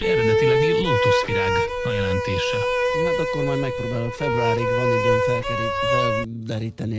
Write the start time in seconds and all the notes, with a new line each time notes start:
0.01 A4
0.83 B4
1.27 A#4
1.67 B4
4.18 A#4
4.57 B4
5.42 C#5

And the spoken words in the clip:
eredetileg lótuszvirág a jelentése. Hát akkor majd megpróbálok. Februárig van időm felkerít, felderíteni